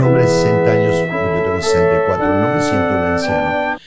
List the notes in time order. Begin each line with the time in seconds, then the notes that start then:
0.00 E3 B3 G#4 E5
1.09 C#4 E4 A4
1.61 A3 A4 C#5
2.18 D4 D5 F#5
2.70 C4
3.22 B3 D4 G5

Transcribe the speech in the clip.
hombre de 60 años, pues yo tengo 64, no me siento un anciano.